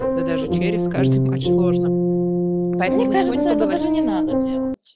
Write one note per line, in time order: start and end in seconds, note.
0.00 0.47 C4
0.49 0.95 F3
0.95 1.42 C3
1.44 2.85 F3
2.85 3.33 C4
3.34 3.79 D4
3.79 4.27 D#4
4.29 4.74 C4